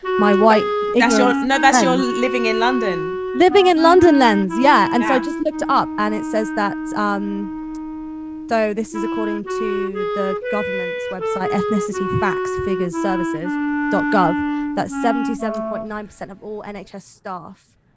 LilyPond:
\new Staff \with { instrumentName = "clarinet" } { \time 4/4 \tempo 4 = 121 fis'4 gis'4 cis'4 dis'8 e'8 | fis'2. b8 cis'8 | dis'4 e'2 dis'4~ | dis'1~ |
dis'2 e'4 fis'4 | gis'4 b'4. a'8 gis'4 | fis'2 e'4 d'4~ | d'2 cis'4 a4 | }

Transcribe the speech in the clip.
my white. That's your no. That's lens. your living in London. Living in London lens, yeah. And yeah. so I just looked it up, and it says that. um so this is according to the government's website, Ethnicity Facts Figures Services gov that 77.9% of all NHS staff